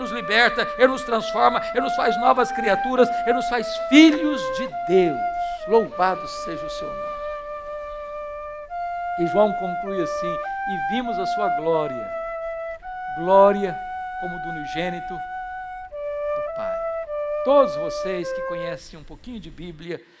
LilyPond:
\new Staff \with { instrumentName = "flute" } { \time 4/4 \tempo 4 = 102 d''2 e''4 f''4 | g''4 f''4 e''4 c''4 | f''4. dis''8 d''2~ | d''2~ d''8. f''4~ f''16~ |
f''8. d''4 g''4 f''4 e''16~ | e''4.~ e''16 fis''2~ fis''16~ | fis''2. d''4 | e''4 d''2 c''4 | }